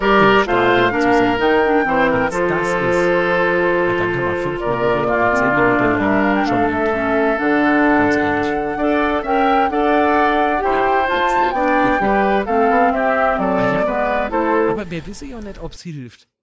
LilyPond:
<<
  \new Staff \with { instrumentName = "flute" } { \time 4/4 \tempo 4 = 130 d''4 f''2 g''4~ | g''4 c''2.~ | c''2 d''2~ | d''4 e''8 f''16 g''16 f''8 e''4. |
fis''1 | g''4 fis''2 g''4 | a''4 g''2 f''4 | e''4 d''2 c''4 | }
  \new Staff \with { instrumentName = "oboe" } { \time 4/4 ais'4 c''4 ais'2 | c''8 ais'8 a'2.~ | a'2 ais'4 f'4~ | f'4 ais'4 a'2~ |
a'2. d''4 | e''4 d''2 c''4~ | c''4 d''4 b'4 a'4 | g'4 a'4 b'4 a'4 | }
  \new Staff \with { instrumentName = "clarinet" } { \time 4/4 g'4 f'4 d'4 dis'8 d'8 | c'4 f'2.~ | f'2. ais8 c'8 | d'2. cis'4 |
d'2. a'4 | ais'4 a'2 g'4 | f'4 d'4 g'4 c'4~ | c'2 b4 e'4 | }
  \new Staff \with { instrumentName = "bassoon" } { \time 4/4 g4 a4 ais4 dis4 | e4 f2.~ | f2 ais,2 | ais8 a8 g4 a2 |
d2. d'4 | cis'4 d'2 e'4 | f'4 b4 g4 a8 b8 | c'4 fis4 gis4 a4 | }
>>